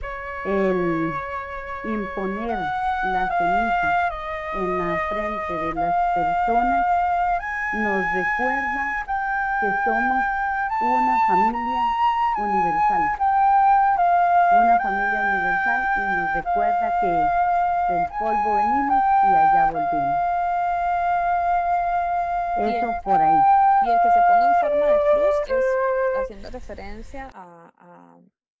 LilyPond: \new Staff \with { instrumentName = "flute" } { \time 4/4 \tempo 4 = 73 cis''2. fis''4 | f''4 dis''2 f''4~ | f''4 gis''2 g''4~ | g''4 a''4 ais''4 gis''4 |
g''4 f''4 g''2 | f''2 gis''4 g''4 | f''1 | g''4 f''4 d''4 c''4 | }